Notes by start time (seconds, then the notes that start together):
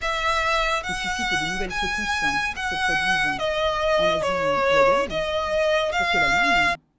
0.01 E5
0.83 F#5
1.69 G#5
2.56 F#5
3.38 D#5
4.22 C#5
5.09 D#5
5.92 F5